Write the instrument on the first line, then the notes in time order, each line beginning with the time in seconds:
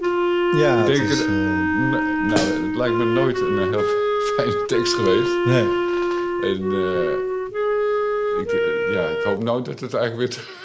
clarinet
0.00 F4
0.95 D#4
2.83 F4
3.30 F#4
3.74 G#4
4.69 F4
6.57 F#4
7.51 G#4
8.45 A#4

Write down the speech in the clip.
ja het is, n- nou, het lijkt me nooit een heel fijne tekst geweest. nee. En ik, ja, ik hoop nooit dat het eigenlijk weer